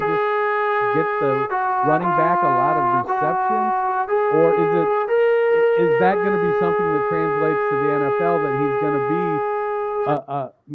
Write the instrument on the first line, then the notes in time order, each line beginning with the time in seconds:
trombone
0.00 G#4
1.50 F#4
2.02 F4
3.07 F#4
4.07 G#4
5.08 A#4
6.11 G#4